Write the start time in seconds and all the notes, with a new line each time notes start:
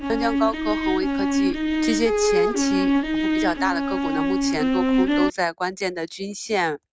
0.00 C#4
0.52 D#4
1.02 C#4
1.54 D#4
2.04 G#4
2.54 C#4
3.02 D#4
3.56 C#4
4.57 C4
5.07 D4